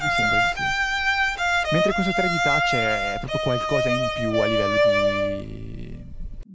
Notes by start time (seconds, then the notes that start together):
0.00 F5
0.56 G5
1.37 F5
1.64 D#5
1.90 F5
3.28 D#5
4.33 D5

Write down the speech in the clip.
Mi sembra di sì. Mentre questo 3D touch è proprio qualcosa in più a livello di